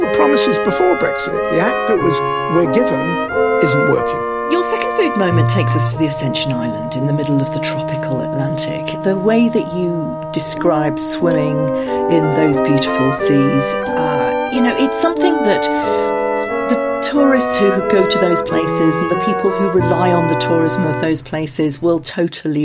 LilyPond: <<
  \new Staff \with { instrumentName = "trumpet" } { \time 4/4 \tempo 4 = 91 dis''4 f''4 dis''4 cis''4 | dis''4 f''4 d''2~ | d''4 g''2.~ | g''1~ |
g''2~ g''8 f''8 dis''4 | d''4 g''2 fis''4 | e''2 dis''4 e''4 | cis''2 b'2 | }
  \new Staff \with { instrumentName = "horn" } { \time 4/4 c''4 cis''4 c''4 gis'4~ | gis'8 ais'8 c''4 ais'2~ | ais'1~ | ais'1~ |
ais'4 c''4 g'4. a'8 | b'2 a'2 | b'4 cis''4 b'2~ | b'4 ais'4 fis'2 | }
  \new Staff \with { instrumentName = "trombone" } { \time 4/4 gis'2~ gis'8 fis'8 f'4 | dis'4 c'4 f'2~ | f'4 dis'2.~ | dis'1~ |
dis'2 d'4 dis'8 f'8 | g'4 d'4 e'4 d'4~ | d'4 cis'4 fis'4 e'4 | gis'4 fis'8 e'8 d'2 | }
  \new Staff \with { instrumentName = "tuba" } { \time 4/4 gis4 cis'4 gis4 cis4 | c'4 a4 ais2 | ais,4 dis2.~ | dis1 |
dis'4 c'4 b4 c'4 | g4 b4 cis'4 d'4 | gis4 ais4 b4 gis4 | e4 fis4 b,2 | }
>>